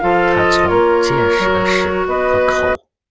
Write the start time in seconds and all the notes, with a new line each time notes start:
0.00 F3 F4 A4 F5
0.35 D#5
0.68 A#3 A#4 C#5
1.38 F#3 F#4
2.06 B3 B4 D#5